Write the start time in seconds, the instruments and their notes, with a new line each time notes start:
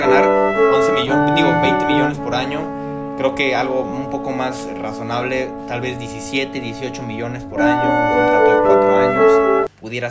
0.00 tuba G3, trombone D4, horn B4, trumpet E5
0.53 tuba A3, trombone C#4, horn A4
1.06 tuba D3, trombone D4, trumpet F#5
1.32 tuba E3
1.63 tuba F#3
1.86 tuba D3
2.12 tuba A3, trombone C#4, trumpet E5
7.55 tuba D4, trombone D4, trumpet F#5
7.83 tuba C#4
8.11 tuba B3, horn B4
8.37 tuba A3
8.63 tuba G3, trumpet E5
9.14 tuba A3, trombone C#4, horn A4
9.43 horn G4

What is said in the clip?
ganar 11 millones, digo, 20 millones por año. Creo que algo un poco más razonable, tal vez 17, 18 millones por año, un contrato de 4 años, pudiera